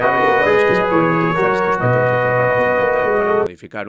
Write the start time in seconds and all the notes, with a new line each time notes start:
0.00 B3 F#4 B4 D#5
0.22 A#3
0.44 G#3 G#4
0.69 F#3
0.89 E3 C#5
1.33 F#3 F#4 A#4
1.79 B2 B4 D#5
2.57 B3
2.79 A#3
3.03 G#3
3.27 A4